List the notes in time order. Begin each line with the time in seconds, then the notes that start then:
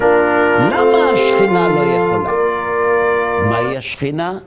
0.00 A#3 D4 F4 A#4
0.71 A3 C4 F5
1.15 G4
1.47 F3 F4 A4
2.25 A#3 A#4 D5